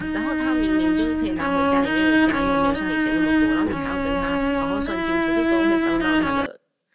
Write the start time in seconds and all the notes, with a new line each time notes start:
0.00 D#4
1.39 C#4
1.84 D#4
2.32 C#4
2.74 D#4
3.71 C#4
4.86 E4
6.00 D#4
6.22 C#4